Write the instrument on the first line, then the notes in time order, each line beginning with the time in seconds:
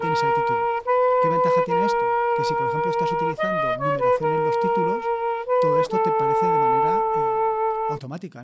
saxophone
0.00 A#4
0.85 B4
1.67 A#4
3.37 D#5
3.78 C#5
3.98 B4
4.20 A#4
5.45 B4
5.88 A4